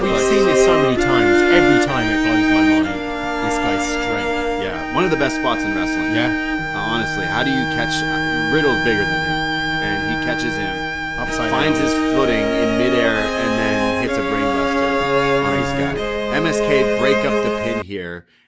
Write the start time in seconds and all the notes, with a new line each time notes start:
0.00 C4 G4 C5
0.06 D#5
0.94 D4 F4 A#4 F5
1.87 D#4 G5
2.83 A#3 D4 F5
4.70 D#4 G5
6.59 D#3
11.26 D#4 A#4 D#5
12.23 C#4
13.12 C4 G#4 G#5
14.07 C#4 C#5 F5
15.00 C#3
15.96 G#3 C5 D#5